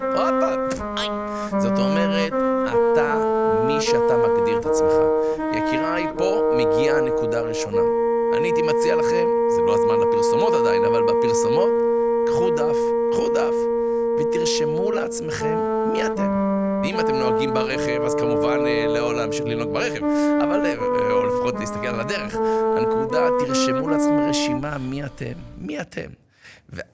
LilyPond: \new Staff \with { instrumentName = "bassoon" } { \time 4/4 \tempo 4 = 78 c'4 gis4 g4 c'8 ais8 | a4 ais4 dis4 dis'4 | dis2 ais2~ | ais1~ |
ais1 | a4 g4 a4 d4~ | d2 d'4 b4 | gis4 a4 b8 c'8 d'4 | }